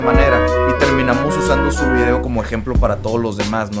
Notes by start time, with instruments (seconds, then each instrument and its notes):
0.00 bassoon A#3, clarinet C#4, oboe C#5, flute E5
0.26 bassoon B3, clarinet D#4, flute D#5
0.50 clarinet F#4, oboe B4
0.73 bassoon E3, clarinet G#4, flute C#5
1.02 clarinet C#4
1.25 bassoon F#3, clarinet F#4, oboe A#4
1.52 clarinet E4
1.74 bassoon B2, clarinet D#4, oboe F#4, flute B4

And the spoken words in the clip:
manera y terminamos usando su video como ejemplo para todos los demás, ¿no?